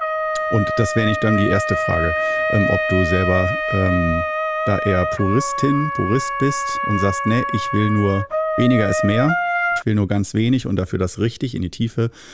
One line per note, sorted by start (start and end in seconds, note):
0.00 5.17 D#5
5.18 8.28 C#5
8.30 9.28 D#5
9.28 9.79 F5